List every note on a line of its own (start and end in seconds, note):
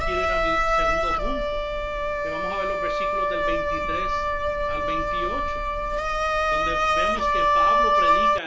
0.00 1.18 E5
1.18 5.98 D5
5.98 7.18 D#5
7.18 8.38 D5